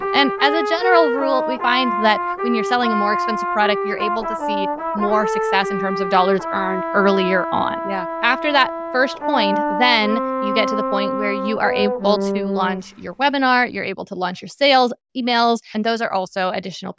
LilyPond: \new Staff \with { instrumentName = "trombone" } { \time 4/4 \tempo 4 = 150 g'4 gis'4 ais'4 dis'4 | f'2 g'4 f'4~ | f'4 g'4 f'8 e'8 d'4 | e'8 f'16 g'16 a'4 g'2 |
e'1~ | e'2. d'4~ | d'4 c'2.~ | c'4 b4 g2 | }